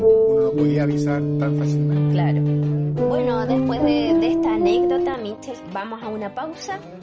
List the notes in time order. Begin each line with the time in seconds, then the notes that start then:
0.00 A3
0.52 D3
2.97 B3
3.47 C4
3.78 D4
4.06 E4
4.58 F4